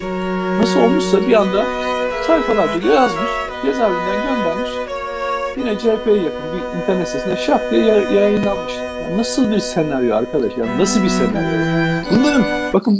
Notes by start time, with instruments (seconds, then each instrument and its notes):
0.00 cello F#3, viola F#4, violin A#4 C#5
1.38 cello B3, violin B4 D#5
2.09 cello A#3, viola G#4, violin E5
2.46 cello G#3
2.77 cello A#3, viola F#4, violin C#5 F#5
3.15 violin E5
3.48 cello B3, violin B4 D#5
4.86 cello A#3, violin C#5
5.56 cello B3, violin B4 D#5
10.62 cello G3, viola B3, violin E5
10.96 cello F#3
11.33 cello E3, viola E4, violin G5
12.03 cello B3, viola D4, violin F#5